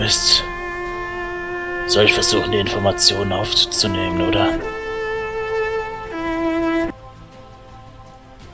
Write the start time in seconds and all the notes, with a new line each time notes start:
0.00 F4
3.83 E4
4.60 A4
6.11 E4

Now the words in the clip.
ist, soll ich versuchen, die Informationen aufzunehmen, oder?